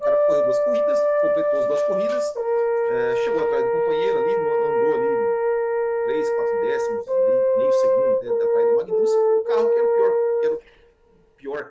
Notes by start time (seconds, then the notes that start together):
0.00 D5
2.35 A#4
7.07 C5
8.26 A#4
8.88 A4
9.45 A#4